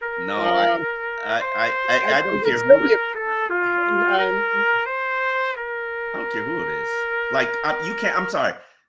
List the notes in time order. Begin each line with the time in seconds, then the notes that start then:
0.01 A#4
1.40 C5
2.45 A#4
3.15 A4
3.49 F4
4.18 A#4
4.86 C5
5.56 A#4